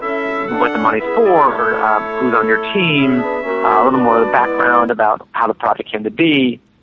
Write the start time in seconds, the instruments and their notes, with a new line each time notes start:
0.00 bassoon C#4, trombone E4, clarinet A4, trumpet E5
0.47 bassoon D4, trumpet F#5
0.53 trombone D4
0.73 trombone C#4
0.97 trombone B3, bassoon E4, clarinet G#4, trumpet E5
1.24 trombone E4, trumpet D5
1.47 bassoon A3, clarinet A4, trumpet C#5
2.95 bassoon C#4, clarinet G#4, trumpet E5
3.17 bassoon B3, trombone D4
3.41 bassoon A#3, trombone C#4, clarinet F#4
3.90 bassoon B3, trombone D4, trumpet D5
4.37 bassoon G#3, trombone B3, clarinet E4